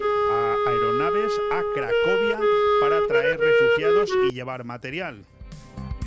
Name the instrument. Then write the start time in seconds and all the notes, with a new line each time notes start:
clarinet
0.00 G#4
1.87 A#4
2.38 G#4
3.09 A#4
3.22 B4
3.38 A#4
3.81 G#4
4.07 F#4